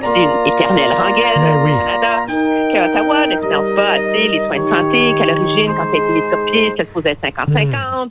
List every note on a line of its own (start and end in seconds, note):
0.00 2.27 A#3
0.00 2.28 F4
0.00 2.26 D5
0.00 2.27 A#5
2.27 3.41 D#4
2.27 6.80 D#4
2.27 4.52 A#4
2.27 3.40 G5
3.42 4.55 G3
3.42 4.55 D#5
4.52 5.66 D#3
4.52 5.65 G4
4.52 5.67 C#5
5.66 6.79 G#3
5.66 6.79 G#4
5.66 6.80 C5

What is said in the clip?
que c'est une éternelle rengaine Ben oui. au Canada, qu'Ottawa ne finance pas assez les soins de santé, qu'à l'origine, quand ça a été mis sur pied, ça se posait 50-50,